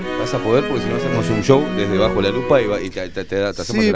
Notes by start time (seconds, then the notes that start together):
0.00 B3 D#4 F#4 D#5
0.27 A#3 C#4
0.48 G#3 B3 G#4
0.74 F#3
0.97 E3 C#5
1.21 D#5
1.31 E5
1.43 F#3 F#4 D#5
1.91 A#3 C#5
2.15 B4
2.38 B2 D#4